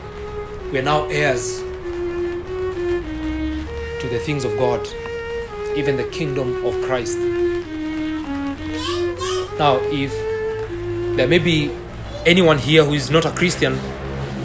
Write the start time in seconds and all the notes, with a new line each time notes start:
0.00 G#4
0.60 F#4
1.81 F4
2.45 F#4
2.74 F4
3.03 D#4
3.66 A#4
4.27 G#4
4.89 A#4
5.47 G#4
6.10 F#4
7.03 F4
7.65 D#4
8.24 C#4
8.57 D#4
8.86 F4
9.17 F#4
9.47 G#4
10.07 A4
10.68 F4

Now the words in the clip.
We are now heirs to the things of God, even the kingdom of Christ. Now, if there may be anyone here who is not a Christian,